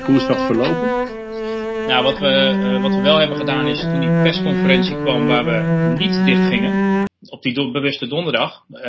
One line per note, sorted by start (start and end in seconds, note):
0.00 0.54 C4
0.54 1.07 B3
1.07 2.16 A3
2.17 3.23 G3
3.23 3.77 D3
3.82 4.33 E3
4.33 4.87 F#3
4.88 5.42 D3
5.42 5.97 E3
5.99 6.53 F#3
6.53 7.07 G3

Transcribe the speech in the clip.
Hoe is dat verlopen? Nou, wat we, wat we wel hebben gedaan is toen die persconferentie kwam waar we niet dicht gingen, op die bewuste donderdag,